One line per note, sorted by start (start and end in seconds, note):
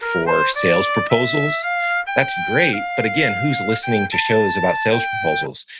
0.01 0.26 A#4
0.26 0.53 C5
0.54 1.09 D5
1.09 1.63 E5
1.63 2.04 F5
2.06 2.72 G5
2.72 3.82 F5
3.82 4.09 G5
4.11 4.91 A5
4.91 5.45 G5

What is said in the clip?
for sales proposals that's great but again who's listening to shows about sales proposals?